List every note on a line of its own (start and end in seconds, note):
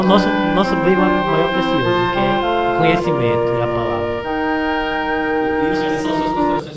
0.00 0.62 G3
0.00 0.64 D4
0.00 0.60 B4
0.00 1.83 G5
0.62 0.92 C4
0.62 0.91 E4
0.62 3.02 C5
0.91 1.25 D4
0.91 1.21 F4
1.23 1.52 E4
1.23 1.51 G4
1.51 1.82 C4
1.51 1.81 E4
1.82 2.12 F3
1.82 4.23 F4
1.82 2.13 A5
2.14 2.41 G3
2.14 2.41 G5
2.41 3.01 A3
2.41 3.01 F5
3.02 3.62 A#3
3.02 6.59 A#4
3.02 4.22 D5
3.62 4.22 A#2
4.22 6.02 D#3
4.22 6.32 D#4
4.22 6.03 G5
6.03 6.33 D#4
6.03 6.59 A#5
6.32 6.59 D4
6.32 6.59 F4